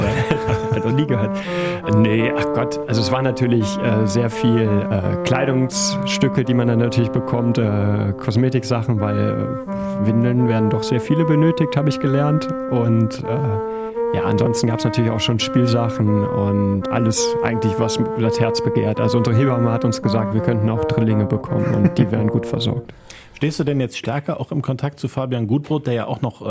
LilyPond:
\new Staff \with { instrumentName = "bassoon" } { \time 4/4 \tempo 4 = 84 a4. g8 f8 e8 d4 | c4 g4 a8 g8 f4 | g4 c2.~ | c8 c'4 g4 a4 b8~ |
b8 c'2 a4 ais8~ | ais8 dis'4 c'4 b4 c'8 | ais8 a4 ais4 b8 c'4 | g8 f8 dis8 c8 f4 ais,4 | }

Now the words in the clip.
Ja. Hat noch nie gehört. Nee, ach Gott, also es war natürlich äh, sehr viel äh, Kleidungsstücke, die man dann natürlich bekommt, äh, Kosmetiksachen, weil äh, Windeln werden doch sehr viele benötigt, habe ich gelernt. Und äh, ja, ansonsten gab es natürlich auch schon Spielsachen und alles eigentlich, was das Herz begehrt. Also unsere Hebamme hat uns gesagt, wir könnten auch Drillinge bekommen und die wären gut versorgt. Stehst du denn jetzt stärker auch im Kontakt zu Fabian Gutbrot, der ja auch noch